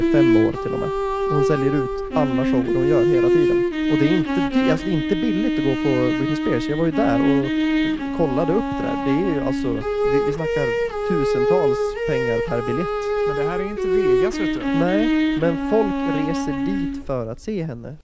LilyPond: \new Staff \with { instrumentName = "viola" } { \time 4/4 \tempo 4 = 113 e'4 g'2. | c'4 f'2 dis'4 | cis'8 c'8 dis'2.~ | dis'4 cis'4 dis'4 cis'4~ |
cis'2~ cis'8 gis'4 ais'8~ | ais'8 gis'2 ais'4 gis'8~ | gis'2 fis'4 dis'8 cis'8 | dis'4 cis'2. | }